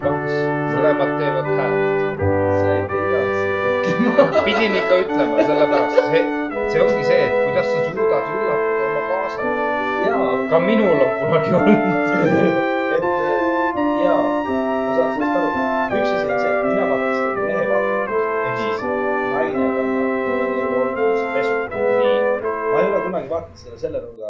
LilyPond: <<
  \new Staff \with { instrumentName = "trumpet" } { \time 4/4 \tempo 4 = 83 a'2 b'4 g'4 | d''2 e''4 fis''4~ | fis''4 e''2 c''4~ | c''4 d''4 e''2 |
f''4 g''4 a''4 ais''4~ | ais''4 a''4 g''8 f''8 e''4 | d''4 c''4 d''4 e''4~ | e''4 f''4 e''8 d''8 c''4 | }
  \new Staff \with { instrumentName = "horn" } { \time 4/4 fis'2 g'4 d'4 | b'2 a'2~ | a'4 b'2 a'4~ | a'4. g'4 c''8 e''4~ |
e''8 d''8 c''2 d''4 | e''4 f''8 e''8 d''4. c''8 | b'4 a'4 g'2~ | g'4 a'4 b'4 a'4 | }
  \new Staff \with { instrumentName = "trombone" } { \time 4/4 d'2. b4 | g'2 e'4 d'4~ | d'4 b2 e'4~ | e'4 d'4 c'8 e'8 a'8 ais'8 |
a'4 g'4 f'2 | g'4 f'4 g'2~ | g'8 f'8 e'4 d'4 c'4~ | c'2 b4 e'4 | }
  \new Staff \with { instrumentName = "tuba" } { \time 4/4 d2 g4 g,4 | g4 b4 cis'4 d'4~ | d'4 gis2 a4~ | a4 b4 c'4 cis'4 |
d'4 e'4 f'8 e'8 d'4 | c'4 d'8 c'8 b4 c'4 | g4 a4 b4 c'4 | b4 a4 gis4 a4 | }
>>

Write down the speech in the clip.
kaks, mõlemad teevad häält. sa ei pidanud seda ütlema. pidin ikka ütlema, sellepärast see, see ongi see, et kuidas sa suudad üllatada oma kaasat. jaa, ka minul on kunagi olnud. et äh, jaa, ma saan sellest aru. üks asi on see, et mina vaatan seda kui mehe vaatenurgast. ehk siis naine kannab nii-öelda erootilist pesu. nii, ma ei ole kunagi vaadanud seda selle nurga